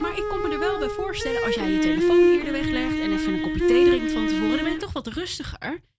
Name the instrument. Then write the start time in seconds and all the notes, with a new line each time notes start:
viola
0.00 G#4
1.20 A#4
1.60 D#4
1.99 F4
2.42 D#4
3.59 F4
3.97 D#4